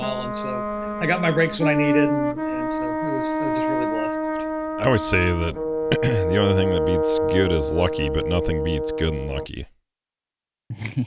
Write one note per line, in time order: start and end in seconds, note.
0.00 1.58 G#3
1.58 2.35 D4
2.35 5.51 D#4
5.53 9.46 D#3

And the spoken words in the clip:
all. And so I got my breaks when I needed, and and so it was I was just really blessed. I always say that the only thing that beats good is lucky, but nothing beats good and lucky.